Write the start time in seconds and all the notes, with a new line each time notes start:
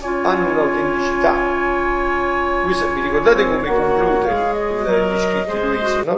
0.00 C#4 F4 C#5 G#5
3.33 C4
3.64 A#3 F#4 F#5
4.25 G#3 G#4 F5
4.53 D#5
4.86 F#3 A#4
5.47 G#3 G#4 C5
5.81 F#4